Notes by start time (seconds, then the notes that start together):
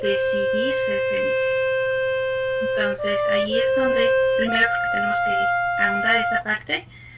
0.00 C5
2.97 D5
3.49 C5
4.45 F5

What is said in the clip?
decidir ser felices. Entonces ahí es donde primero creo que tenemos que ahondar esta parte